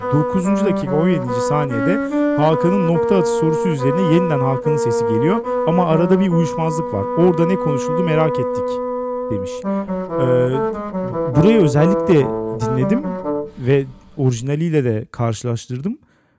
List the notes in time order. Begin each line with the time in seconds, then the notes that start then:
0.00 B3
0.43 G3
0.85 F#3
1.25 B3
1.68 C#4
2.10 D4
2.49 B3
2.92 A#3
3.77 B3
4.63 A#3
5.43 B3
5.89 F#3
6.28 B3
9.63 G3
9.87 F#3
10.07 E3
10.51 A3
10.72 G#3
10.92 F#3
11.11 E3
11.31 D3
11.75 E3
12.16 A2
12.59 A3
12.79 G3
13.01 F#3
13.22 D3